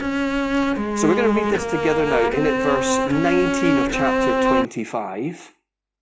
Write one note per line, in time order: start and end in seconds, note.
0.00 0.76 C#4
0.76 1.54 G#3
1.57 2.32 A#3
2.32 3.10 C4
3.11 3.89 C#4
3.92 4.65 C4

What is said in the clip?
So we're going to read this together now in at verse 19 of chapter 25.